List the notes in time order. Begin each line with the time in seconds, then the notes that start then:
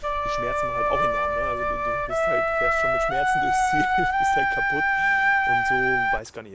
0.02 D5
2.09 E5
3.10 F#5
4.11 G5